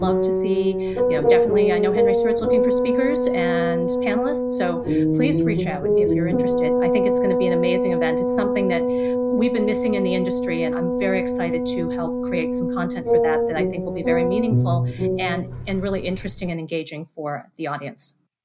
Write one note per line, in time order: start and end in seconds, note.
0.00 0.96 F#3
0.96 1.20 B3
1.23 1.48 A#3
1.48 1.94 G#3
1.94 2.43 A#3
2.43 4.85 B3
4.86 5.32 D#3
5.32 5.55 E3
5.55 5.80 F#3
5.82 6.05 G#3
6.05 6.30 E3
6.31 13.05 B3
13.05 13.54 A#3
13.57 14.03 F#3
14.03 14.50 B3
14.50 14.98 B2
14.98 15.47 F#3